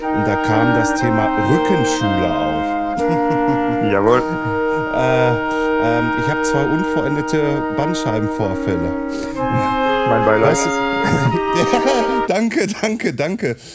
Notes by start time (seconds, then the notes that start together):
0.00 D#4 A#4 G5
0.49 D4
0.99 C4 C5
1.48 A#3
1.99 G#3 F5
2.95 A#3 D4 A#4
3.93 D#3 D#4 G5
7.39 D#4
8.40 C#4
9.34 C4 C5 G#5
9.85 G#4
10.30 C#4 F5 A#5
11.30 D#4 G4 D#5
11.81 A#4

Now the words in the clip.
Und da kam das Thema Rückenschule auf. Jawohl. Äh, ähm, ich habe zwei unvollendete Bandscheibenvorfälle. Mein Beileid. Weißt du, danke, danke, danke.